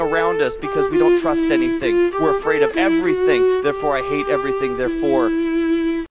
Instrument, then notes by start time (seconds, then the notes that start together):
viola
0.00 A4
0.62 G4
0.92 F4
1.20 E4
1.82 F4
2.12 G4
2.42 A4
2.73 E4
3.03 F#4
3.62 G4
4.84 E4